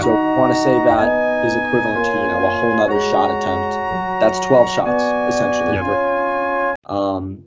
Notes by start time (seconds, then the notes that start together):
0.00 D#4 F#4 D#5 A#5
0.97 B3 D#4 G#5
1.92 A#3 F4 C#5
2.87 G#3 F#4 A#5
3.91 F#3
4.83 B3 D5 G#5
5.78 C#4 F4 C#5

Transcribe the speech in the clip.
So I want to say that is equivalent to, you know, a whole nother shot attempt. That's 12 shots, essentially. Yep. For, um,